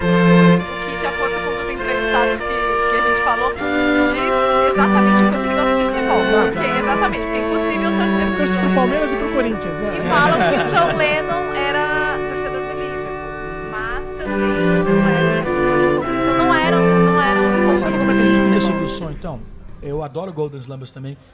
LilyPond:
<<
  \new Staff \with { instrumentName = "oboe" } { \time 4/4 \tempo 4 = 101 c''4 d''2 c''4 | d''2 f''4 e''4 | d''4 e''4 fis''4 e''8 d''8 | cis''1 |
d''1~ | d''1 | b'4 c''4 d''4 e''4 | d''2 c''2 | }
  \new Staff \with { instrumentName = "viola" } { \time 4/4 a'4 ais'2 c''4 | ais'2 g'2~ | g'2 a'4 b'4 | a'1~ |
a'1~ | a'1 | g'2 f'4 e'4 | a'4 g'8 f'8 e'2 | }
  \new Staff \with { instrumentName = "cello" } { \time 4/4 f'1~ | f'2 d'4 c'4 | g4 c'2 b8 e'8~ | e'2 fis'4 g'8 e'8 |
fis'1~ | fis'1 | d'4 g8 a8 b4 c'4~ | c'4 b4 g2 | }
  \new Staff \with { instrumentName = "cello" } { \time 4/4 f4 ais2 a4 | ais2 b4 c'4 | b4 c'4 a4 gis4 | a4 g4 fis4 a4 |
d1~ | d1 | g8 f8 e4 d4 c4 | f4 g4 c2 | }
>>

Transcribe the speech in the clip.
para os dois. O que, de acordo com um dos entrevistados que, que a gente falou, diz exatamente o quanto ele gosta de futebol. Nada, porque, né? Exatamente, porque é impossível torcer Eu para os dois. pro Palmeiras né? e pro Corinthians. né? E falam que o John Lennon era torcedor do Liverpool, Hum. mas também não era um torcedor envolvido. Então não eram, não eram envolvidos. Mas sabe como é que a assim, gente com podia subir o som então? Eu adoro Golden Slumbers também.